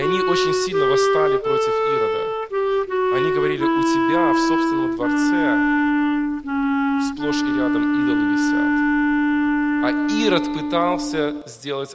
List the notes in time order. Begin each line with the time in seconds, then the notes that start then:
0.00 F#4
0.70 G4
1.41 A4
2.50 G4
2.87 F#4
3.56 E4
4.98 D4
6.43 C#4
7.15 D4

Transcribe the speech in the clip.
они очень сильно восстали против Ирода. Они говорили, у тебя в собственном дворце сплошь и рядом идолы висят. А Ирод пытался сделать